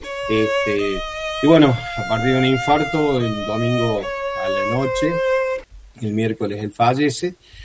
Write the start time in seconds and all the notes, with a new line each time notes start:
0.03 C#5
0.78 D#5
1.59 F5
3.19 D#5
4.02 C#5
4.79 C5